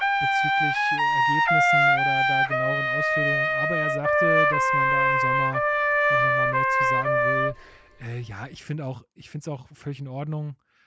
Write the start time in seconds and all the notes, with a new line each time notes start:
0.00 G5
0.74 G#5
0.98 A#5
1.47 F5
1.97 G5
2.50 D#5
4.03 D5
4.52 C5
5.53 D5
6.53 C5
7.03 D5